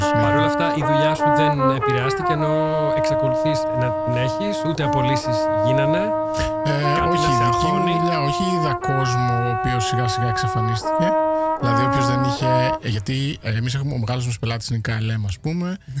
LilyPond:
\new Staff \with { instrumentName = "trombone" } { \time 4/4 \tempo 4 = 150 d'2 dis'4 d'4 | c'8 gis'8 g'8 f'8 dis'2~ | dis'1 | d'4 dis'2.~ |
dis'4 f'2.~ | f'2 fis'2~ | fis'2. dis'4~ | dis'4 cis'2 dis'4 | }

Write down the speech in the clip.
συνέχεια. Παρ' όλα αυτά, η δουλειά σου δεν επηρεάστηκε ενώ εξακολουθείς να την έχεις, ούτε απολύσεις γίνανε. Ε, Κάτι να όχι, σε η δική μου αγχώνει. δουλειά, όχι είδα κόσμο ο οποίος σιγά σιγά εξαφανίστηκε. Δηλαδή, όποιος δεν είχε. ε, Γιατί εμείς έχουμε ο μεγάλος μας πελάτης είναι η KLM, ας πούμε.